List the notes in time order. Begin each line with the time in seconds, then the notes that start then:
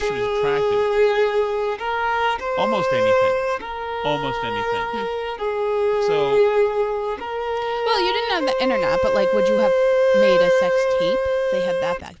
0.00 G#4
1.78 A#4
2.39 C5
3.61 A#4
5.38 G#4
7.19 A#4
8.39 C5